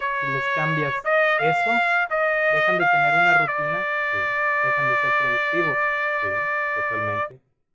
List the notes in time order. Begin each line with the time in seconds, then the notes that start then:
0.00 C#5
1.04 D#5
1.38 F5
2.10 D#5
2.79 F5
3.47 D5